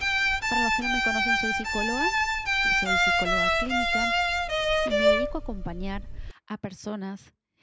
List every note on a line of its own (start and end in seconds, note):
0.00 0.41 G5
0.41 0.81 A5
0.81 1.63 G5
1.64 2.45 A5
2.45 2.85 G5
2.85 3.25 F5
3.25 3.65 E5
3.69 4.48 F5
4.48 4.89 D#5
4.90 5.31 D5